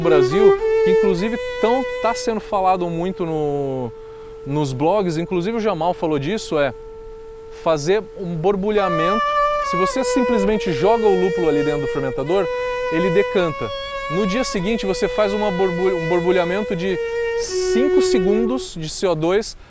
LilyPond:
\new Staff \with { instrumentName = "viola" } { \time 4/4 \tempo 4 = 103 fis'8 g'8 a'4 b'2 | a'1~ | a'1~ | a'2. d''4~ |
d''8 cis''8 b'4 ais'2~ | ais'4 b'2 cis''4~ | cis''4 b'2.~ | b'4 ais'4 fis'2 | }